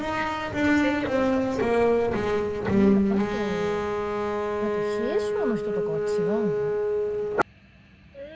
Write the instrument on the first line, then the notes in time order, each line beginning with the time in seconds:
double bass
0.00 D#4
0.53 D4
1.06 C4
1.60 A#3
2.14 G#3
2.68 G3
3.18 G#3